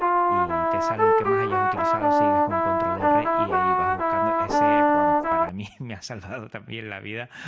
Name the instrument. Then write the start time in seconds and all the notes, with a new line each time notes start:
trombone
0.00 F4
0.49 E4
0.98 A4
1.24 G4
1.50 F#4
1.77 E4
2.00 D4
2.49 E4
3.01 D4
3.24 E4
3.51 F#4
3.99 E4
4.51 D4
5.23 E4